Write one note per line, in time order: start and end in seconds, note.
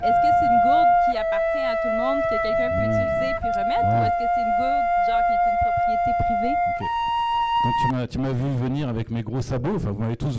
0.00 1.13 F5
1.13 3.40 E5
3.41 6.80 F5
6.80 7.90 A#5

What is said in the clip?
Est-ce que c'est une gourde qui appartient à tout le monde, que quelqu'un peut hmm. utiliser puis remettre, ou est-ce que c'est une gourde, genre, qui est une propriété privée? Ok. Donc, tu m'as, tu m'as vu venir avec mes gros sabots, enfin, vous m'avez tous